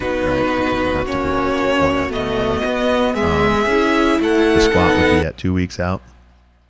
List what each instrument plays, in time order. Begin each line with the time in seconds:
0.00 cello B3, viola D#4, violin F#4 B4
1.05 cello A#3, viola C#4, violin C#5
2.09 cello A3, viola B3, violin D#5
2.65 cello B3
3.14 cello G#3, violin G#4 E5
3.66 cello C#4, viola E4
4.19 cello A3, violin A4 F#5
4.72 cello B3, viola D#4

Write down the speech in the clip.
right? Because you have to be able to take one after another. Um, the squat would be at two weeks out.